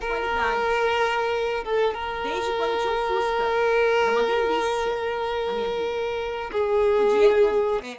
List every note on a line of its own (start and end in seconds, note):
0.00 1.63 A#4
1.64 1.94 A4
1.94 6.50 A#4
6.52 7.82 G#4